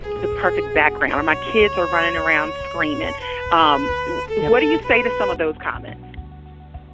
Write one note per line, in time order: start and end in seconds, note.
0.03 1.08 G#4
1.08 3.20 C#5
3.20 4.27 B4
4.28 4.82 A4
4.83 5.36 B4